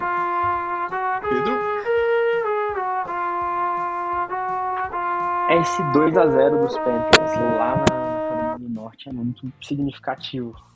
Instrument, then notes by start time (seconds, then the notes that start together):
trombone
0.00 F4
0.91 F#4
1.22 G#4
1.84 A#4
2.44 G#4
2.75 F#4
3.07 F4
4.29 F#4
4.91 F4
6.11 A#3
6.73 D#4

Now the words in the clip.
Pedro? Esse 2 a 0 dos Panthers lá na, na Carolina do Norte é muito significativo.